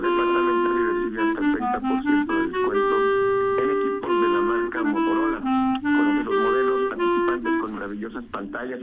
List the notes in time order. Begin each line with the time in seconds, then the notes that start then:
0.00 F4
1.15 E4
1.37 D4
1.57 B3
1.80 C4
2.02 D4
2.26 E4
2.49 F#4
2.70 G4
4.04 F4
4.74 E4
4.82 D4
4.92 E4
5.41 C4
5.80 D4
6.27 G4
6.95 F4
7.42 E4